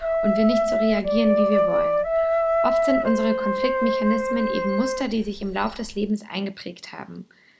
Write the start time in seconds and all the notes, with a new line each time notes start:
0.00 E5
1.04 D5
2.03 E5
3.04 C5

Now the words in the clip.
und wir nicht so reagieren, wie wir wollen. Oft sind unsere Konfliktmechanismen eben Muster, die sich im Laufe des Lebens eingeprägt haben.